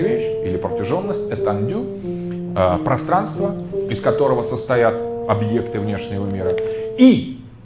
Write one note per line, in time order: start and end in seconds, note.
0.00 0.67 A3
0.67 1.01 A#3
1.01 1.35 G#3
1.36 2.02 G3
2.02 2.66 F3
2.66 3.33 D#3
3.36 3.69 F3
3.71 4.02 G3
4.02 4.69 A3
4.73 6.40 A#3
6.40 7.06 A3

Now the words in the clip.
вещь или протяженность, этандю, пространство, из которого состоят объекты внешнего мира. И